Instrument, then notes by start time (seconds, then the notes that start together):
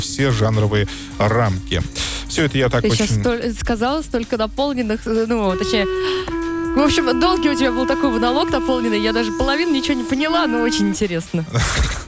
clarinet
0.00 C#4
5.45 F#4
6.27 E4
10.16 D#4